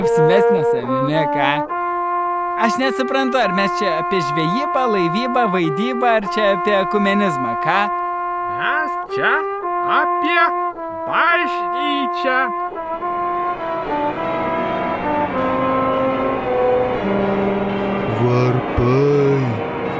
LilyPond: \new Staff \with { instrumentName = "trombone" } { \time 4/4 \tempo 4 = 106 ais4. c'8 d'4 f'4~ | f'4 g'4 f'2~ | f'2 g'4 f'4~ | f'1 |
g'4 f'2 e'4 | f'2~ f'8 e'8 f'4 | e'8 d'8 e'4. d'8 c'4~ | c'4 b4 g2 | }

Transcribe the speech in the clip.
apsimesnio savimi, ką? Aš nesuprantu, ar mes čia apie žvejybą, laivybą, vaidybą, ar čia apie ekumenizmą, ką? Mes čia apie bažnyčią. Varpai,